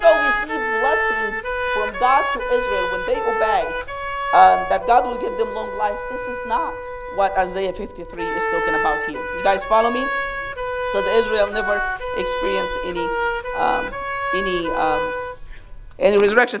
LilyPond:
\new Staff \with { instrumentName = "oboe" } { \time 4/4 \tempo 4 = 125 gis'4 a'2 b'4 | cis''4 b'4. a'4 b'8 | cis''2 b'2~ | b'1~ |
b'4 a'2 b'4 | cis''2 b'2 | fis'4 b'2 ais'4 | b'4 cis''4. b'4. | }